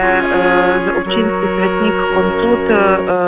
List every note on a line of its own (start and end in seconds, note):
0.00 1.04 C#4
0.00 1.06 F4
0.00 1.05 G#4
0.00 3.11 C#5
1.04 2.08 F#3
1.04 3.11 F#4
1.04 3.11 A#4
2.08 3.11 F#2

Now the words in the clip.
eh, občinski svetnik Koncut eh,